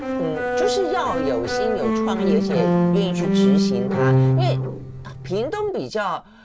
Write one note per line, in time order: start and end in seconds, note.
0.00 0.34 C4
0.34 1.06 B3
1.08 1.44 C4
1.47 1.81 B3
1.81 2.17 A3
2.17 2.52 G3
2.54 3.22 F3
3.22 3.93 G3
3.94 4.65 C3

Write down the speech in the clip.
嗯，就是要有心有创意，而且愿意去执行它。因为屏东比较